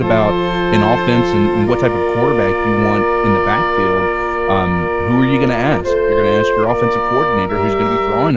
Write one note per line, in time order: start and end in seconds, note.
0.00 1.66 F3
0.00 7.51 F4
0.00 1.66 A4
0.00 1.66 C5
1.66 5.83 A#3
1.66 5.82 A#4
1.66 5.83 D5
5.83 6.66 A3
5.83 6.66 C5
5.83 6.65 C5
6.65 7.50 A#3
6.65 8.31 A#4
6.65 7.48 D5
7.48 8.32 G3
7.48 8.32 G4
7.48 8.31 E5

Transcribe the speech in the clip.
about an offense and what type of quarterback you want in the backfield, um, who are you going to ask? You're going to ask your offensive coordinator, who's going to be drawing